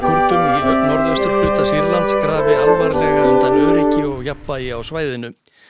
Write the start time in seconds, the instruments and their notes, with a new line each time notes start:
0.00 tuba B3, trombone G4, viola D5, flute G5
0.30 flute F5
0.60 tuba C4, flute E5
0.91 viola C5
1.17 tuba G3, flute D5
1.75 viola B4
2.32 tuba A3, trombone E4, viola A4, flute C5
2.63 trombone D4
2.79 trombone C4
2.91 tuba B3, trombone D4, viola G4, flute B4
3.22 tuba C4
3.50 tuba D4, flute A4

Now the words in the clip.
kurdum í norðaustur hluta Sýrlands grafi alvarlega undan öryggi og jafnvægi á svæðinu.